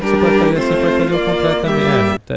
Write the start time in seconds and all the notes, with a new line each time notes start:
0.00 G3 D4 G4 A#4
0.53 A3 C4 F4 C5
1.10 A#3 D5
1.64 G3 G4 E5